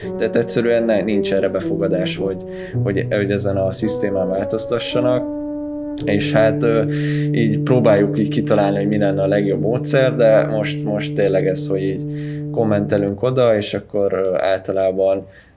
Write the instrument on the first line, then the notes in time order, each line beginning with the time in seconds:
tuba
0.02 F#3
1.09 G3
1.36 F#3
1.61 E3
2.17 F#3
2.73 B2
3.82 B3
4.37 C#4
4.90 D4
6.00 D3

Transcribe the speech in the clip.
Tehát egyszerűen nincs erre befogadás, hogy, hogy, hogy ezen a szisztémán változtassanak, és hát így próbáljuk így kitalálni, hogy mi lenne a legjobb módszer, de most, most tényleg ez, hogy így kommentelünk oda, és akkor általában